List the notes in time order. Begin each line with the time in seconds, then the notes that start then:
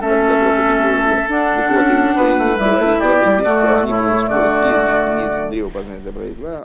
0.00 A3 C#4 A4 E5
1.28 D4 F#5
1.72 C#4
2.15 B3 B4
2.38 A3
2.57 G3 E4 E5
2.78 A3
2.98 B3 G4 D5
3.24 G3
3.44 A3 F#4
3.88 A2 E4 C#5
4.27 D3 F#4 D5